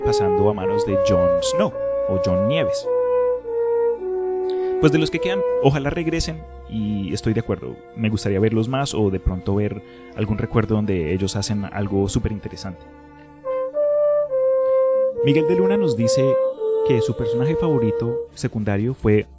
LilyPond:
\new Staff \with { instrumentName = "horn" } { \time 4/4 \tempo 4 = 105 gis'4 ais'8 cis''4 c''8 cis''4~ | cis''4 b'4 ais'4 fis'4~ | fis'4 b'4 ais'2~ | ais'1~ |
ais'1~ | ais'2.~ ais'8 c''8 | d''4 c''4. ais'4. | c''4 a'4 ais'2 | }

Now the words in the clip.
pasando a manos de Jon Snow o Jon Nieves. Pues de los que quedan, ojalá regresen y estoy de acuerdo. Me gustaría verlos más o de pronto ver algún recuerdo donde ellos hacen algo súper interesante. Miguel de Luna nos dice que su personaje favorito secundario fue